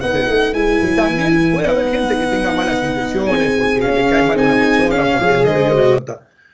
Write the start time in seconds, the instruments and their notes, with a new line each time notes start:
0.00 tuba B3, viola D#4, horn B4, violin F#5
0.29 tuba A3
0.53 tuba G#3, viola E4, violin G#5
0.81 tuba F#3
1.07 tuba E3
1.62 tuba B3, viola D#4, violin F#5
3.25 tuba C4, horn G#4, violin G#5
3.80 viola C#4, tuba C#4, violin F5
4.34 tuba C4, viola D#4, violin G#5
4.89 tuba C#4, viola C#4, violin F5
5.19 tuba F3, viola G#4, horn C#5
5.45 tuba G#3, horn C5, violin D#5
5.72 viola F#4